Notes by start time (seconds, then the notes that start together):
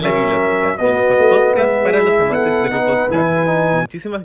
0.00 F#3 C#4 A#4 E5
0.77 B3 F#4 D#5
1.18 A3
1.55 G#3 G#4 E5
1.93 E4
2.30 B3 A4 F#5
2.70 D#4 B4
3.09 E3 E4 G#5
3.45 D#4